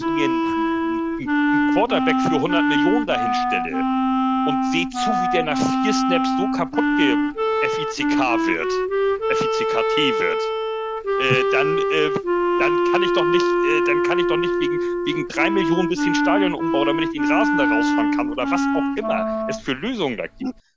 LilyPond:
\new Staff \with { instrumentName = "clarinet" } { \time 4/4 \tempo 4 = 98 e'2 d'4 c'4 | d'4 b4 c'2 | b4 c'2 d'4 | a'4 d'8 e'8 fis'8 g'8 a'4~ |
a'2 g'2 | f'1~ | f'4 e'4 d'4 e'4 | d'2 cis'4 a4 | }